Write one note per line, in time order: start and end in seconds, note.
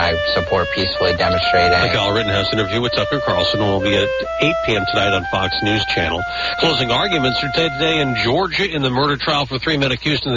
0.00 0.46 D5
0.46 0.93 C#5
0.93 1.17 D5
1.20 1.42 E5
1.42 1.87 F5
1.87 2.81 E5
2.84 3.78 D5
3.78 4.23 C5
4.23 4.71 E5
4.74 5.21 F5
5.21 6.15 G5
6.16 8.27 F5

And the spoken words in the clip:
I support peacefully demonstrating. The Kyle Rittenhouse interview with Tucker Carlson will be at 8 p.m. tonight on Fox News Channel. Closing arguments are today in Georgia in the murder trial for three men accused in